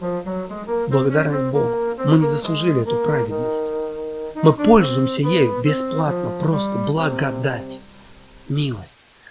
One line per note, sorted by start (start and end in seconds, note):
0.00 0.22 F3
0.25 0.47 F#3
0.48 0.66 G#3
0.66 0.88 A#3
0.90 1.08 C4
1.08 1.29 C#4
1.31 1.53 C4
1.53 1.96 A#3
1.96 2.18 C4
2.20 2.41 A#3
2.43 2.84 G#3
2.84 3.27 A#3
3.27 4.34 D#3
4.34 4.56 D#4
4.57 4.77 D4
4.77 5.20 C4
5.22 5.63 B3
5.63 6.05 C4
6.05 6.48 F3
6.50 6.93 G3
6.93 7.79 C3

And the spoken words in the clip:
благодарность Богу. Мы не заслужили эту праведность. Мы пользуемся ею бесплатно, просто благодать, милость.